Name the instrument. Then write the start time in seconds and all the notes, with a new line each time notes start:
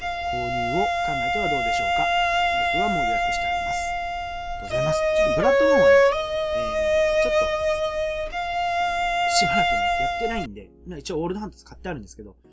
violin
0.00 F5
4.70 D#5
5.42 C#5
6.12 D#5
8.31 F5